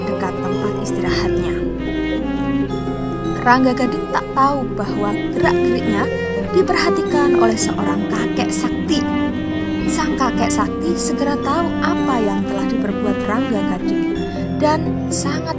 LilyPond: \new Staff \with { instrumentName = "viola" } { \time 4/4 \tempo 4 = 135 gis'2 f'2 | dis'4 cis'4 gis'2~ | gis'2. dis'4 | f'4 dis'8 ais'4 gis'8 g'4 |
f'4 dis'8 d'8 dis'2 | d'4 dis'2 d'4 | ais2 d'2 | c'4 b4 c'8 d'8 e'4 | }